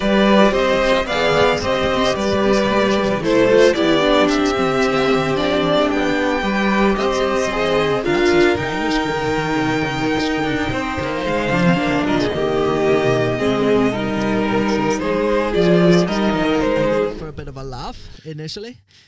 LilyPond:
<<
  \new Staff \with { instrumentName = "violin" } { \time 4/4 \tempo 4 = 112 d''4 dis''4 f''4 dis''4 | d''2 c''4 d''4 | e''2 d''4 g''4~ | g''4 dis''2 f''4 |
g''1~ | g''4 f''4. dis''4.~ | dis''2. ais'4 | c''4 d''4 dis''4 c''4 | }
  \new Staff \with { instrumentName = "violin" } { \time 4/4 b'4 c''4 d''4 c''4 | b'2 a'4 g'4~ | g'1 | b'4 c''2 ais'4~ |
ais'1 | c''2~ c''8 ais'16 gis'16 g'4~ | g'4 gis'4 ais'2 | gis'2 ais'4. gis'8 | }
  \new Staff \with { instrumentName = "viola" } { \time 4/4 g'2 gis'4 g'4~ | g'2 e'8 f'8 e'8 d'8~ | d'8 c'4. d'2 | g'2 gis'4 f'4 |
dis'1~ | dis'4. d'16 c'16 d'4 ais4~ | ais4 c'4 dis'2~ | dis'4 f'4 dis'2 | }
  \new Staff \with { instrumentName = "cello" } { \time 4/4 g4 c'4 b4 c'4 | g2 a4 b4 | c'2. b4 | g4 c'2 d'4 |
dis'4 dis2 dis'8 d'8 | c'8 ais8 gis8 f8 ais8 ais,8 dis4~ | dis4 gis4 g2 | gis4 f4 g8 dis8 gis4 | }
>>